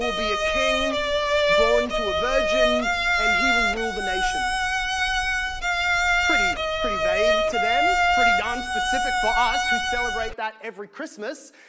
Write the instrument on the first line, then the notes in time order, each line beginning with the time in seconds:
violin
0.00 D#5
0.92 D5
1.90 D#5
2.81 F5
3.76 F#5
5.61 F5
6.56 D#5
7.53 F5
8.43 F#5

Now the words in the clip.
will be a king born to a virgin, and he will rule the nations pretty, pretty vague to them, pretty darn specific for us who celebrate that every Christmas